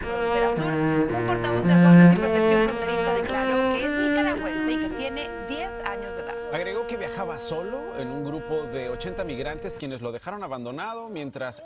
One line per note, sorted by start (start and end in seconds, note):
0.03 0.56 A#3
0.56 1.09 D#3
1.09 1.63 A#2
1.63 2.15 F3
2.15 2.69 A3
2.69 3.23 A#3
3.28 3.81 C4
3.81 4.35 D4
4.37 4.90 D#4
4.90 9.80 A#3